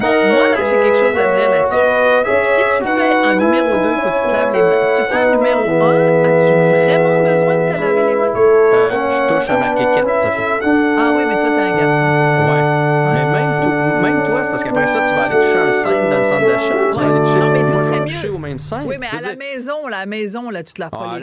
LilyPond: <<
  \new Staff \with { instrumentName = "trumpet" } { \time 4/4 \tempo 4 = 106 fis''4 e''2 dis''4 | e''4 fis''4 gis''2 | fis''4. e''2~ e''8~ | e''2~ e''8. cis''4 fis''16~ |
fis''8. g''8 fis''8 e''4 fis''4~ fis''16~ | fis''1~ | fis''2 g''4 fis''4 | e''2 d''2 | }
  \new Staff \with { instrumentName = "horn" } { \time 4/4 dis''8 cis''8 b'4 cis''4 b'4 | cis''4 b'2 cis''4~ | cis''4 b'4 gis'2~ | gis'4.~ gis'16 b'4 a'4 cis''16~ |
cis''8. b'4. a'4.~ a'16~ | a'1~ | a'2 b'4 fis'4 | b'4 a'8 g'8 fis'2 | }
  \new Staff \with { instrumentName = "trombone" } { \time 4/4 ais'4 gis'4 fis'2 | gis'4 fis'4 e'2~ | e'4 dis'4 b2~ | b4.~ b16 e'2 cis'16~ |
cis'8. d'4 e'4 d'4~ d'16~ | d'1~ | d'1~ | d'4 cis'4 a2 | }
  \new Staff \with { instrumentName = "tuba" } { \time 4/4 dis'4 gis4 ais4 b4 | cis'4 dis'4 e'8 dis'8 cis'8 b8 | a4 b4 e2~ | e4.~ e16 gis4 a4 ais16~ |
ais8. b4 cis'4 d'4~ d'16~ | d'8. d2.~ d16 | d'4 cis'4 b4 a4 | g4 a4 d2 | }
>>